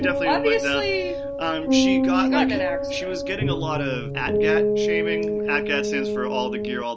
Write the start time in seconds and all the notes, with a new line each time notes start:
0.00 C#4
1.66 C4
2.52 C#4
3.40 C#3
4.27 G#3